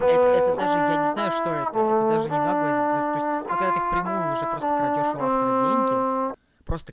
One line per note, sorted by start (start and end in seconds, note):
0.00 0.57 B3
0.60 1.16 D4
1.16 1.72 E4
1.72 2.29 A3
2.29 3.44 D4
3.49 4.05 F4
4.05 4.60 E4
4.60 5.18 D4
5.19 6.34 C4